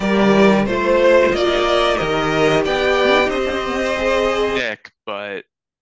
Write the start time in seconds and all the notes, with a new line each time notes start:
0.00 G3 G4 A#4 D5
0.65 A3 F4 C5
1.31 A#3 D5 D#5
1.97 D#3 G4 A#4 D#5
2.64 B3 D5 G5
3.28 C4 C5 D#5
3.97 G#4